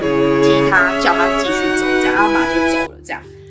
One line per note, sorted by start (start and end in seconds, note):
0.00 0.74 C#3
0.00 0.71 E4
0.00 0.72 G#4
0.00 0.73 C#5
0.72 1.45 C#4
0.72 1.46 G#4
0.72 1.79 C#5
0.72 1.44 E5
1.44 2.17 D#4
1.44 2.17 F#4
1.44 2.16 F#5
1.81 2.87 B4
2.16 2.87 E4
2.16 2.87 G#5